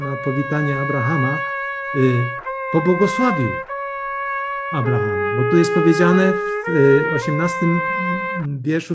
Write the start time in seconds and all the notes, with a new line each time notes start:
0.00 C#5
2.45 C5
3.68 C#5
4.84 G#4
6.63 A#4
7.21 C5